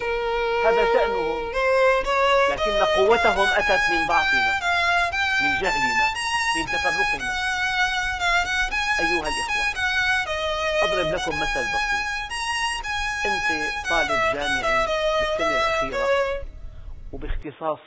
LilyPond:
\new Staff \with { instrumentName = "violin" } { \time 4/4 \tempo 4 = 117 ais'2. c''4 | cis''4 dis''4 f''8 fis''8 gis''4 | g''4 f''4 g''4 a''4 | ais''4 gis''4 fis''2 |
f''8 fis''8 gis''4 ais''8 gis''8 fis''4 | dis''4.~ dis''16 fis''16 gis''2 | ais''4 gis''2 fis''8 e''8 | fis''8 e''8 dis''4 e''4 cis''4 | }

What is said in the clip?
هذا شأنهم. لكن قوتهم أتت من ضعفنا من جهلنا من تفرقنا. أيها الإخوة أضرب لكم مثل بسيط. أنت طالب جامعي بالسنة الأخيرة وباختصاص